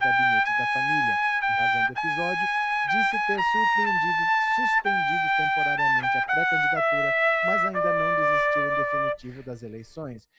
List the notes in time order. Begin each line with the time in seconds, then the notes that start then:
0.00 G5
0.45 G#5
1.41 G5
1.95 G#5
2.88 G5
3.12 G#5
3.37 A#5
3.86 A5
4.84 G5
5.78 A5
6.02 G5
6.28 F#5
6.76 E5
7.74 D5